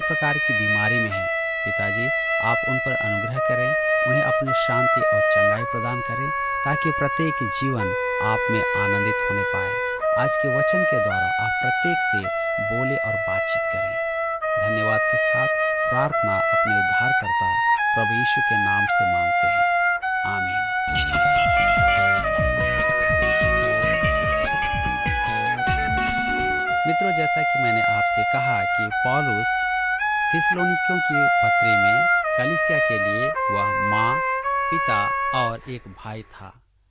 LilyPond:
\new Staff \with { instrumentName = "trumpet" } { \time 4/4 \tempo 4 = 54 dis''4 e''2 dis''4 | e''8 dis''8 cis''2 b'4~ | b'4 dis''4 fis''4 e''4~ | e''4 dis''4. e''8 fis''8 ais''8 |
gis''4 f''4 fis''4 f''4 | dis''2 gis''4 fis''4 | f''2 fis''4 gis''8 fis''8 | f''4 dis''4 c''4 cis''4 | }